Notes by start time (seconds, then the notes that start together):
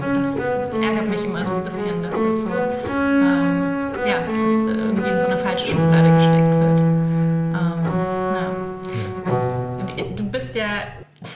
0.00 C#4
0.38 B3
0.72 A3
1.06 G#3
1.44 F#3
1.77 G#3
2.15 A3
2.48 B3
2.87 C#4
3.95 B3
4.26 A3
4.98 B3
5.71 E3
7.88 F#3
9.29 B2